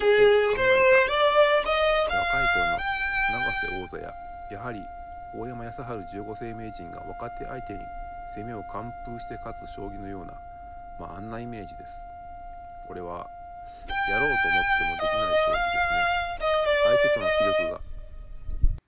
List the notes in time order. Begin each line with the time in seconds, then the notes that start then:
0.00 G#4
0.56 C5
1.08 D5
1.65 D#5
2.09 F5
2.78 G5
3.88 F5
13.88 G5
14.98 D#5
15.53 F5
16.40 D#5
16.65 D5
17.20 D#5